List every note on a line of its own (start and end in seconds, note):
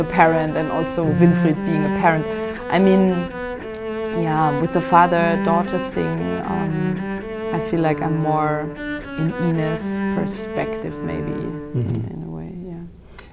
0.00 0.48 B3
0.48 1.00 C4
1.04 1.54 F3
1.54 2.04 G3
2.04 2.56 A3
2.56 3.08 B3
3.08 3.31 C4
3.31 3.57 B3
3.62 4.38 A3
4.38 4.63 B3
4.63 5.15 C4
5.15 5.65 G3
5.65 5.91 C4
5.94 6.17 B3
6.17 6.43 A3
6.45 6.70 G3
6.70 6.96 F#3
6.98 7.21 G3
7.21 7.73 A3
7.73 8.76 D3
8.76 9.02 D4
9.04 9.29 C#4
9.29 9.54 B3
9.54 9.80 A3
9.80 10.32 G3
10.36 10.85 A3
10.85 11.88 D3